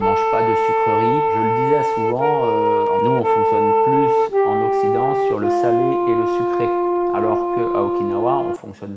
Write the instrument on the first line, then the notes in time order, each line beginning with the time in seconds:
saxophone
0.00 A4
2.18 A#4
3.21 A4
4.29 G4
5.37 F4